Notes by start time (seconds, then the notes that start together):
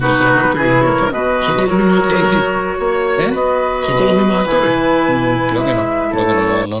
0.00 B3 D#4 F#4 B4
0.56 E3 E4 G#4
0.82 A#4 C#5
1.11 B2 F#4 B4 D#5
1.66 F#3 A#4 C#5
2.78 A#3 C#5
3.30 B3 B4 D#5
3.88 B2
4.44 E3 E4 G#5
5.56 G#3 E5
6.10 A3 A4 C#5